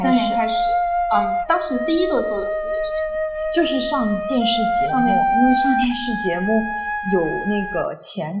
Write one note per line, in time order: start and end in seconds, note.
0.00 1.44 F5
1.44 4.39 D#5
4.39 4.86 F5
4.86 5.85 G5
5.88 7.85 G#5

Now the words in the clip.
一三年开始。嗯，当时第一个做的副业是什么？就是上电视节目，因为上电视节目有那个钱。